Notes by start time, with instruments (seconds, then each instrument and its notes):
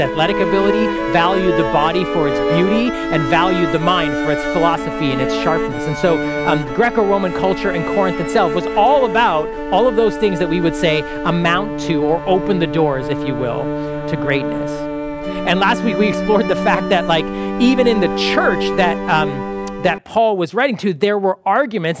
0.00 cello G#3, viola E4, violin B4
0.95 cello A3, violin C#5
1.43 violin A4
1.90 cello B3, viola D4, violin G#4 D5
2.82 cello C#4, viola E4, violin A4 E5
3.80 cello D4, viola D4, violin F#5
4.75 cello A3, viola C#4, violin E5
5.70 cello D3, viola D4, violin F#5
6.65 cello A3, viola C#4, violin E5
9.51 cello D4, viola D4, violin F#5
11.41 cello D3
15.23 cello F#3, violin D5
17.14 cello G3, violin G4 B4